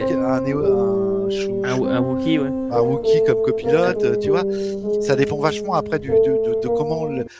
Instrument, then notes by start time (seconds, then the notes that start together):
tuba
0.00 C4
0.60 G3
1.82 C4
2.72 A#3
3.02 A3
3.64 A#3
3.94 G#3
4.23 G3
4.82 G#3
6.08 A3
6.66 A#3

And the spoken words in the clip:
un, un, un, Wookie, ouais. Un Wookie comme copilote, euh, tu vois. Ça dépend vachement après du, de, de, de comment. Le...